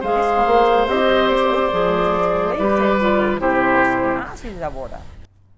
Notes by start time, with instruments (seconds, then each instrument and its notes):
0.00 bassoon G#3, clarinet G#4, oboe C5, flute F5
0.46 bassoon A#3
0.86 bassoon C4, clarinet G4, flute D#5
1.28 flute D5
1.71 bassoon F3, clarinet G#4
2.58 bassoon G3, clarinet G4, oboe B4
3.00 clarinet F4
3.38 bassoon C3, clarinet E4, oboe G4, flute C5